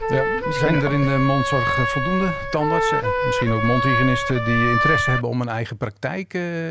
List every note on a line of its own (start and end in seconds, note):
0.00 0.42 A4
0.42 0.83 B4
0.83 2.57 C#5
2.59 3.02 A4
3.02 3.45 B4
3.45 4.32 C#5
4.34 5.21 D5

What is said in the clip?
Ja. Misschien Zijn er in de mondzorg eh, voldoende tandartsen en misschien ook mondhygiënisten die interesse hebben om een eigen praktijk eh,